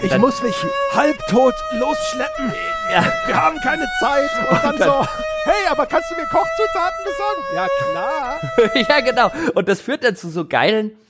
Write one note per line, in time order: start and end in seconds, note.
0.00 1.18 C#5
1.19 2.35 D#5
2.35 3.52 E5
3.55 4.12 F#5
4.12 4.68 E5
4.68 5.86 D#5
5.89 7.06 E5
7.06 8.24 C#5
8.25 9.42 E5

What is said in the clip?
Ich Dann- muss mich halbtot losschleppen. ja, Wir haben keine Zeit. Und, dann, so, hey, aber kannst du mir Kochzutaten besorgen? Ja, klar. ja, genau. Und das führt dann zu so geilen